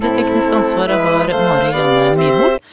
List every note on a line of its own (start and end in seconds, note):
0.00 0.43 A2
0.00 0.85 C4
0.00 0.87 E4
0.00 0.84 A4
0.46 0.89 A3
0.84 1.30 G#3
0.84 1.28 E4
0.84 1.28 B4
0.84 1.27 E5
1.28 1.72 A3
1.28 1.72 A4
1.28 1.71 C5
1.28 2.15 F5
1.71 2.15 B3
1.71 2.58 G4
1.71 2.14 D5
2.15 2.58 C4
2.15 2.58 C5
2.15 2.58 E5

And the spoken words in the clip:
Det tekniske ansvaret har Mari Janne Myrhol.